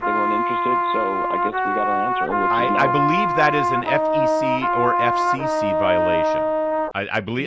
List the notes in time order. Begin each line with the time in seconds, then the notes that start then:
0.01 F4
1.52 F#4
2.31 F4
3.84 D#4
4.61 F4
5.38 D#4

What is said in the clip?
They weren't interested, so I guess we got our answer. Which I, no. I believe that is an FEC or FCC violation. I, I believe.